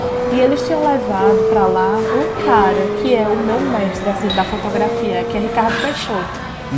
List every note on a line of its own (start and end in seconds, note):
0.00 1.16 B3
1.18 2.35 A3
2.37 3.54 G#3
3.54 4.70 F#3
4.70 5.87 A#3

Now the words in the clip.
e eles tinham levado para lá um cara que é o meu mestre assim da fotografia, que é Ricardo Peixoto.